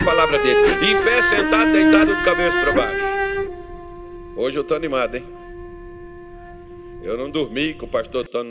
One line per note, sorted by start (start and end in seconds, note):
0.02 0.34 A#4
0.34 0.68 G#4
0.70 1.02 G4
1.02 1.36 F4
1.40 2.06 D#4
2.06 2.75 F4
2.77 3.46 G4
3.46 8.26 F4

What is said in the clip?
palavra dele. Em pé, sentado, deitado de cabeça para baixo. Hoje eu estou animado, hein? Eu não dormi, que o pastor Tony